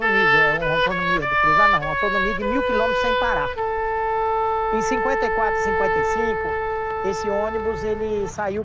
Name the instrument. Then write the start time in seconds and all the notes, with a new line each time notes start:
oboe
0.00 A4
0.60 B4
0.90 C#5
1.21 D5
1.80 C#5
2.41 B4
3.56 A4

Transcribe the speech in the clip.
Unidos, é uma autonomia de cruzar não, uma autonomia de mil quilômetros sem parar. Em 54 e 55, esse ônibus ele saiu